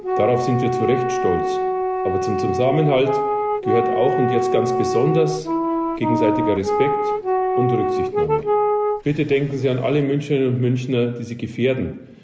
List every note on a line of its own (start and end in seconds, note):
0.00 3.00 F#4
3.00 3.60 G#4
3.60 5.40 F#4
5.41 5.98 E4
5.98 6.58 D#4
6.61 7.20 G#4
7.20 8.10 F#4
8.11 8.26 G#4
8.26 8.41 A4
8.42 9.02 G#4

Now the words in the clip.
Darauf sind wir zu Recht stolz. Aber zum Zusammenhalt gehört auch und jetzt ganz besonders gegenseitiger Respekt und Rücksichtnahme. Bitte denken Sie an alle Münchnerinnen und Münchner, die Sie gefährden,